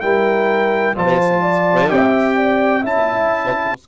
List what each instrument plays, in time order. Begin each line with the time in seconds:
0.00 tuba G3, trombone E4, horn A#4, trumpet G5
0.95 tuba F3, trombone F4, horn C5, trumpet A5
1.41 horn D5
1.88 tuba C4, trombone G4, horn E5, trumpet G5
2.35 horn D5
2.81 tuba C#4, trombone E4, horn E5, trumpet A5